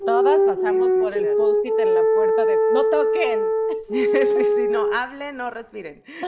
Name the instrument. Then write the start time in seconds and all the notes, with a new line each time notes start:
horn
0.00 G4
0.55 F#4
1.11 G#4
1.66 A4
3.88 G#4